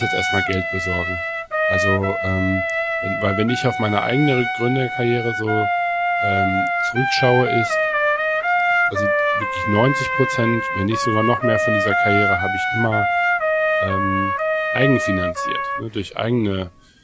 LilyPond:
\new Staff \with { instrumentName = "trumpet" } { \time 4/4 \tempo 4 = 121 fis''4 e''2 dis''4 | e''2. fis''4~ | fis''2. f''4~ | f''2 g''4 f''8 dis''8 |
d''8 dis''8 f''4 d''4 c''4~ | c''2 cis''4 dis''4 | f''4 fis''4 f''4 dis''4 | cis''4 dis''2 cis''4 | }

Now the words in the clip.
jetzt erstmal Geld besorgen. Also, ähm, wenn, weil wenn ich auf meine eigene Gründerkarriere so ähm, zurückschaue, ist also wirklich 90 Prozent, wenn nicht sogar noch mehr von dieser Karriere, habe ich immer ähm, eigenfinanziert, ne, durch eigene